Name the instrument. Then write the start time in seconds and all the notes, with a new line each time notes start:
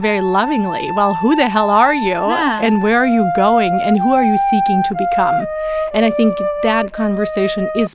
flute
0.00 A5
2.96 F5
3.94 G5
4.94 F5
5.40 D#5
5.90 D5
6.91 D#5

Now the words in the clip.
very lovingly, well, who the hell are you? Yeah. And where are you going? And who are you seeking to become? And I think that conversation is